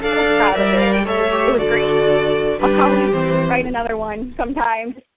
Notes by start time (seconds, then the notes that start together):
0.00 D4 A4 D5 F5
0.51 G3 A#4 E5
0.79 F5
0.92 G5
1.04 A3 A4 C#5 E5
1.30 G4
1.56 D3 F#4 A4 D5
2.58 G3 D4 G4 B4
3.11 E3 C4 C5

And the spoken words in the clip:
so proud of it, and it was it was great. I'll probably write another one sometime